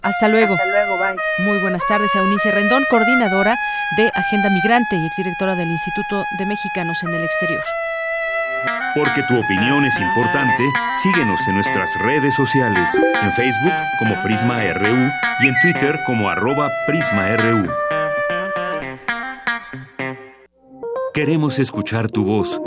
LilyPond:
\new Staff \with { instrumentName = "trumpet" } { \time 4/4 \tempo 4 = 102 f''2 dis''4 cis''4 | dis''4 f''8 fis''8 gis''4 g''4 | gis''1 | dis''4 e''2 fis''4 |
gis''4 a''4 b''4 a''4~ | a''2 g''2 | fis''1 | e''2 d''2 | }